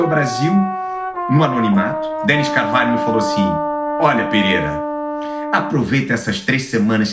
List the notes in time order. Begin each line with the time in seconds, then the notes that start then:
0.00 F#4
1.14 F4
1.74 D#4
2.30 D4